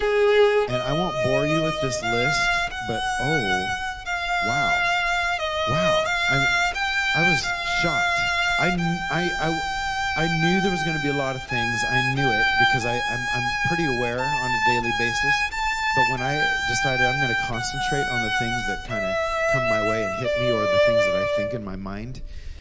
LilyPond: \new Staff \with { instrumentName = "violin" } { \time 4/4 \tempo 4 = 89 gis'4 dis''2 f''4 | fis''2 f''2 | dis''4 f''4 g''4 f''4~ | f''4 g''2.~ |
g''4 gis''4 g''4 gis''4~ | gis''4 a''4 gis''4 a''4 | g''2 fis''2 | e''2 d''2 | }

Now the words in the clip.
And I won't bore you with this list, but oh, wow. Wow. I, I was shocked. I, I, I, I knew there was going to be a lot of things. I knew it because I, I'm, I'm pretty aware on a daily basis. But when I decided I'm going to concentrate on the things that kind of come my way and hit me or the things that I think in my mind